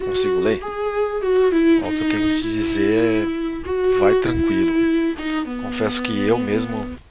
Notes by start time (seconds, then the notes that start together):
0.00 F#4
0.61 G#4
1.22 F#4
1.51 E4
1.84 D#4
2.42 E4
3.65 F#4
4.23 E4
5.18 D#4
5.45 B3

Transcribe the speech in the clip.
consigo ler? Ó, o que eu tenho que te dizer é, vai tranquilo. Confesso que eu mesmo